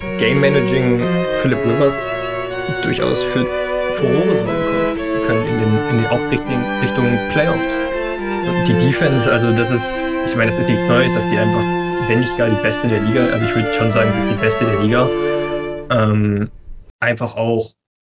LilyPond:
<<
  \new Staff \with { instrumentName = "violin" } { \time 4/4 \tempo 4 = 121 cis''2 dis''4 e''4~ | e''4 fis''4 d''2~ | d''4 e''4 cis''4 fis''4~ | fis''4 g''2. |
a''2 g''2~ | g''4 a''2.~ | a''2~ a''8 g''8 f''4 | e''8 f''16 g''16 e''4 d''2 | }
  \new Staff \with { instrumentName = "violin" } { \time 4/4 ais'2 c''4 cis''4~ | cis''2 b'2 | a'4 b'4 a'2~ | a'4 b'2 c''4~ |
c''8 ais'8 c''8 a'8 d''4 c''4~ | c''1~ | c''4 d''4 e''4. d''8~ | d''4 cis''4 a'2 | }
  \new Staff \with { instrumentName = "viola" } { \time 4/4 fis'2. gis'4 | fis'1~ | fis'4 e'2 d'4~ | d'2. e'4 |
f'1 | e'4 f'2.~ | f'2 e'4 f'8 a'8 | ais'8 e'8 a'8 g'8 f'2 | }
  \new Staff \with { instrumentName = "cello" } { \time 4/4 fis2 f8 dis8 cis4 | ais,2 b,4 b4 | fis4 gis4 a4 d4~ | d4 g2 c'8 ais8 |
a8 g8 f4 ais4 c'4~ | c'4 f2. | f'4 d'4 cis'4 d'4 | g4 a4 d2 | }
>>